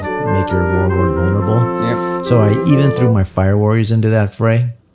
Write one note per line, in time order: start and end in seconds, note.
0.00 0.48 F#3
0.00 0.89 D4
0.00 0.48 A4
0.00 0.25 D5
0.26 0.48 C5
0.48 0.72 G3
0.48 1.37 G4
0.48 0.89 A#4
0.72 0.95 F3
0.89 1.11 C5
0.95 1.37 E3
0.95 2.94 C4
1.15 1.37 A#4
1.37 2.26 F3
1.37 2.26 F4
1.37 2.25 A4
2.25 2.71 E3
2.25 2.68 G4
2.25 2.70 G4
2.68 3.16 F3
2.68 3.15 A4
2.68 3.13 D5
2.94 3.16 B3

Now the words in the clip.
make your warlord vulnerable. Yeah. So I even threw my fire warriors into that fray